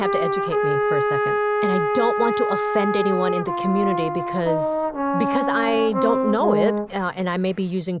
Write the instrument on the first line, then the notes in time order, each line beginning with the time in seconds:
trombone
0.00 G4
0.51 G#4
3.46 F4
4.44 D#4
4.93 C#4
5.91 C4
6.38 G#3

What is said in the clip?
have to educate me for a second. And I don't want to offend anyone in the community because because I don't know it uh, and I may be using